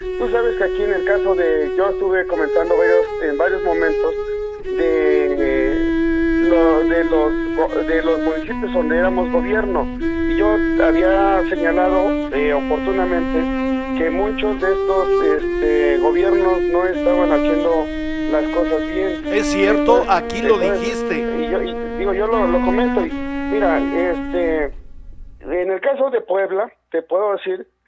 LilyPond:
\new Staff \with { instrumentName = "viola" } { \time 4/4 \tempo 4 = 78 fis'2. gis'8 a'8 | gis'2 fis'4 e'4~ | e'2 dis'4 b4~ | b4 e'2 d'4 |
c'2. g'4 | f'2 d'4 dis'4~ | dis'4 d'4 ais2~ | ais4 b4 cis'2 | }